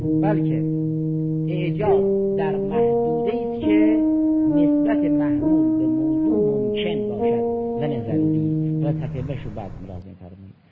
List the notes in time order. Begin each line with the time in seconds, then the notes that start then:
0.00 D#3
1.84 G3
2.72 A#3
3.61 D#4
4.49 D4
5.41 D#4
6.29 G#3
7.18 A#3
8.08 D#3